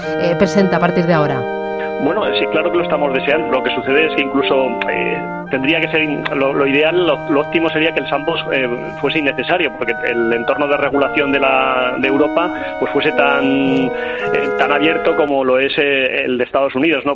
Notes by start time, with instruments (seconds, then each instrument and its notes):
0.00 tuba D#3, trombone A#4, horn D#5, trumpet G5
0.58 tuba F3
1.10 tuba G3, trombone D#4, horn A#4
2.21 tuba G#3, horn C5, trumpet F5
2.75 tuba F3
3.27 tuba A#3, trombone D4, horn A#4
3.83 tuba G#3, trombone C4
4.37 tuba G3, trombone D4
4.93 tuba F3
5.45 tuba D#3, trombone D#4, trumpet G5
9.82 trumpet F#5
10.92 tuba A#3, trombone D4, trumpet F5
12.00 tuba D#4, trombone D#4, trumpet F#5
12.57 tuba C#4
13.11 tuba B3, horn B4
13.67 tuba A#3
14.18 tuba G#3, trombone G#4, trumpet F5